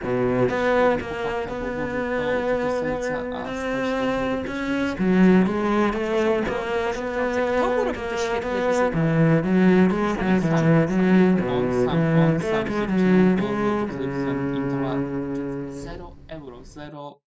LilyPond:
\new Staff \with { instrumentName = "cello" } { \time 4/4 \tempo 4 = 121 b,4 b4 ais4 b4~ | b2. c'4~ | c'4 cis'4 fis4 gis4 | a4 ais4 b2 |
ais4 b4 e4 fis4 | gis8 fis8 e4 fis4 b,4 | e4 a8 gis8 fis4 gis4 | cis1 | }